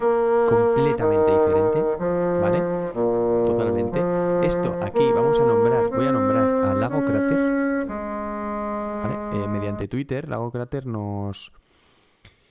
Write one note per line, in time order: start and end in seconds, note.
0.00 0.98 A#3
0.98 1.97 D#3
1.99 2.92 F3
2.92 3.91 A#2
3.91 4.89 F3
4.93 5.90 A#3
5.90 6.88 C4
6.88 7.86 C#4
7.87 9.84 G#3